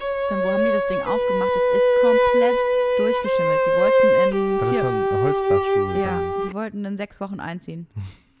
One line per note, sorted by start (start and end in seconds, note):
0.00 1.06 C#5
1.06 3.24 B4
3.24 4.31 C5
4.31 6.50 G4